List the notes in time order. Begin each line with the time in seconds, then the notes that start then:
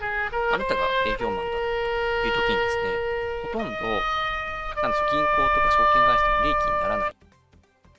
0.00 G#4
0.32 A#4
0.58 C5
1.19 A#4
3.58 D#5
4.75 D5